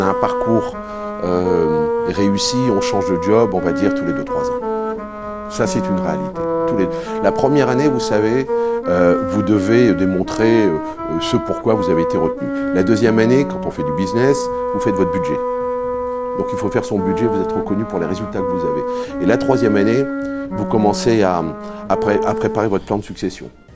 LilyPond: \new Staff \with { instrumentName = "bassoon" } { \time 4/4 \tempo 4 = 85 b4 gis4 ais4 b4~ | b4 cis'4 b8 a8 gis4 | fis4 e4 a2 | ais8 c'4 cis'4 dis'4 e'8~ |
e'8 b4 cis'4 fis4 b8~ | b1 | a4 gis4 b4 cis'4~ | cis'4 fis4 gis4 a4 | }